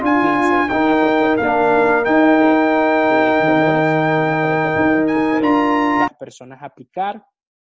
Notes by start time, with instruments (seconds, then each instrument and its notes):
0.00 tuba D4, trombone F4, horn F4, trumpet G#5
0.69 tuba D#4, trombone D#4, horn A#4, trumpet G5
1.37 tuba A#3, trombone D4, trumpet F5
2.04 trombone D#4, tuba D#4, trumpet G5
3.40 tuba D#3
4.75 tuba D#4
5.07 trumpet G#5
5.40 tuba D4, trombone F4, trumpet A#5